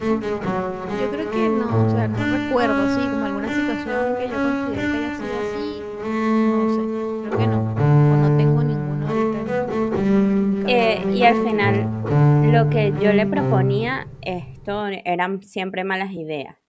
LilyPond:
\new Staff \with { instrumentName = "double bass" } { \time 4/4 \tempo 4 = 139 a8 gis8 fis4 gis4 a4 | a,4 d'4 cis'2 | d'4 b4 cis'4 d'4 | gis2 a2~ |
a4 a,4 d2~ | d4 a4 b8 a8 g4~ | g4 fis8 g8 a4 a,4 | d2 g4 c4 | }